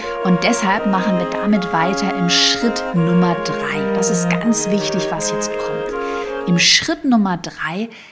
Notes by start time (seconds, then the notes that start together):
0.00 A#3 F4 A#4 C#5
0.76 C4 D#4 D#5
1.12 G#4
1.50 C#4 F5
2.59 C4 D#4
2.93 A#3 F4 A#4 C#5
3.35 G#3
3.69 G3 A#3 D#5
4.06 F3
4.41 D#3 D#4 G#4
4.77 G4 C#5
5.14 G#3 G#4 C5
5.51 A#3
5.89 C#4 F4 A#4
6.23 A#3 C#4 C5
6.46 C#5